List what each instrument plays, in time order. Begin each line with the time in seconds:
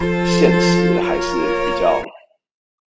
0.00 cello F3, viola F4, violin A4 C5
1.02 cello A#3, violin A#4 C#5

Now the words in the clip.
现实还是比较